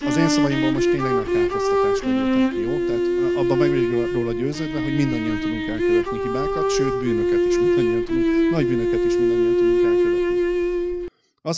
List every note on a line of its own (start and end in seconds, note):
0.01 0.50 D4
0.50 0.75 D#4
0.76 0.98 F4
0.98 1.24 G4
1.26 1.50 F4
1.50 2.00 G4
2.02 2.51 C4
2.51 4.53 F4
4.54 5.78 D#4
5.78 6.04 F4
6.04 7.05 G4
7.05 8.06 F4
8.09 8.57 E4
8.57 11.08 F4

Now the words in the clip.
az én szavaimból most tényleg ne a kárhoztatást vegyétek ki, jó? Tehát abban meg róla győződve, hogy mindannyian tudunk elkövetni hibákat, sőt bűnöket is mindannyian tudunk, nagy bűnöket is mindannyian tudunk elkövetni. Az,